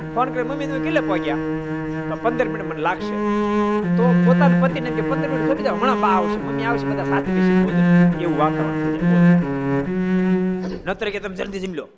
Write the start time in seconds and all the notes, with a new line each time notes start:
0.00 D#3
2.99 G#3
3.83 F3
4.71 D#3
5.56 G#3
6.39 C#3
7.25 F#3
7.69 F3
8.13 D#3
9.01 F3
9.42 C#3
9.85 F#3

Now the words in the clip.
ફોન કરી મમ્મી, તમે કેટલે પહોંચ્યા? તો પંદર મિનિટ મને લાગશે. તો પોતાના પતિને એમ કે પંદર મિનિટ સોંપી જાવ હમણાં બા આવશે, મમ્મી આવશે, બધા સાથે બેસીને ભોજન એવું વાતાવરણ થઈ જાય, બોલો. નત્ર કે તમે જલ્દી જમી લો.